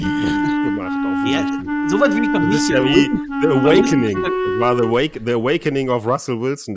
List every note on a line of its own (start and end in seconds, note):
0.00 0.80 D4
0.80 1.63 C#4
1.64 3.27 D4
3.27 4.09 C#4
4.11 4.93 F#4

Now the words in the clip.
gemacht, offensichtlich. Ja, Soweit will ich doch nicht. Das ist ja wie The Awakening. Das war the, Wake, the Awakening of Russell Wilson.